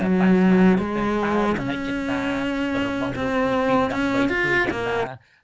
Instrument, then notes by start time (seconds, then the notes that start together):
cello
0.00 F#3
0.78 G#3
1.57 C#4
3.15 C4
3.91 C#4
4.29 F4
4.70 A#3